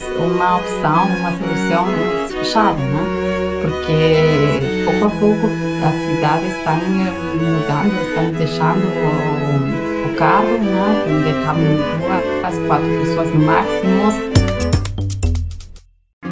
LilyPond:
<<
  \new Staff \with { instrumentName = "violin" } { \time 4/4 \tempo 4 = 130 dis''2 gis''4 fis''4 | e''4 dis''4 cis''2 | dis''4 e''4 fis''4 gis''4~ | gis''1 |
fis''2 e''2~ | e''2 c''4 d''4 | e''4 d''4 c''4 b'4~ | b'4 c''8 d''8 e''4 d''4 | }
  \new Staff \with { instrumentName = "violin" } { \time 4/4 b'2. ais'4 | gis'4 fis'8 gis'8 ais'2 | b'2 a'4 b'4~ | b'2. cis''4~ |
cis''4 b'8 a'8 gis'2~ | gis'4 b'4 a'4 g'4~ | g'4 a'8 b'8 e'8 fis'8 gis'4~ | gis'4 a'2~ a'8 b'8 | }
  \new Staff \with { instrumentName = "viola" } { \time 4/4 fis'4 gis'4 cis'2 | b8 cis'8 dis'8 e'8 fis'2~ | fis'4 b8 cis'8 dis'4 e'4~ | e'1~ |
e'4 dis'4 b2~ | b4 e'4. f'8 e'8 d'8 | c'4. b8 c'8 d'8 e'4~ | e'4. d'8 c'4. b8 | }
  \new Staff \with { instrumentName = "cello" } { \time 4/4 b8 ais8 gis8 fis8 f4 fis4 | gis8 ais8 b4 fis2 | b4 gis4 fis4 e4~ | e2 e'8 dis'8 cis'8 b8 |
a4 b4 e2~ | e4 gis4 a4 b4 | c'4 fis8 gis8 a4 e4~ | e4 a8 b8 c'8 a8 fis8 gis8 | }
>>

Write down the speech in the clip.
uma opção, uma solução chave, né? Porque pouco a pouco as cidades estão eh, mudando, estão deixando o, o carro, né, que onde cabem duas, quatro pessoas no máximo.